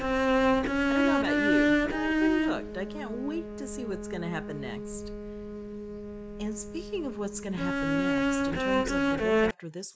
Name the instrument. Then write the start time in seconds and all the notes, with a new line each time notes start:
cello
0.00 C4
0.66 C#4
1.25 D4
1.91 D#4
2.52 G#3
7.57 C#4
8.55 C4
8.87 C#4
9.18 A3